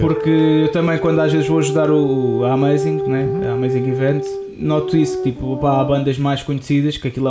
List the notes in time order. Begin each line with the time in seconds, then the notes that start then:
0.00 A4
0.78 G4
4.58 F#4
5.35 D4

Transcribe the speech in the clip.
Porque eu também, quando às vezes vou ajudar o, a Amazing, né? Uhum. a Amazing Events, noto isso, que tipo, pá, há bandas mais conhecidas, que aquilo é